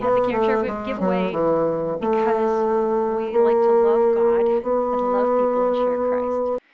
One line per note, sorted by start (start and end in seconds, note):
0.00 0.31 B3
0.31 0.64 A3
0.66 0.99 G#3
0.99 1.31 F#3
1.31 1.97 E3
2.00 3.31 A3
3.31 4.62 A#3
4.62 6.58 B3